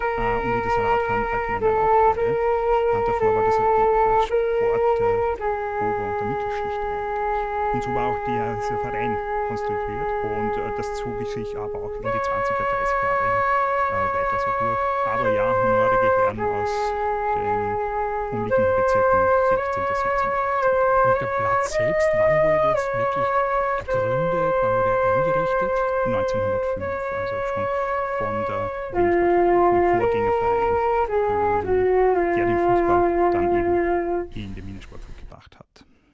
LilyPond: \new Staff \with { instrumentName = "flute" } { \time 4/4 \tempo 4 = 56 ais'4. a'8 ais'4 a'4 | ais'4 gis'2.~ | gis'2.~ gis'16 cis''8.~ | cis''2~ cis''16 c''4 gis'8.~ |
gis'4~ gis'16 c''4 cis''4 c''8 cis''16~ | cis''16 dis''4 cis''4 c''4.~ c''16~ | c''4 cis''2 f'4 | ais'4 gis'8 fis'8 f'2 | }